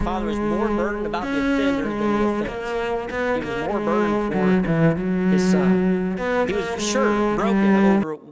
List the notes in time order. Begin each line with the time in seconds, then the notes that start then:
0.00 G#3
1.22 C#4
1.83 G#3
2.47 A#3
3.10 B3
3.43 A#3
3.69 G#3
4.33 F#3
4.66 E3
4.96 F#3
6.17 B3
6.49 A#3
6.77 G#3
7.40 G3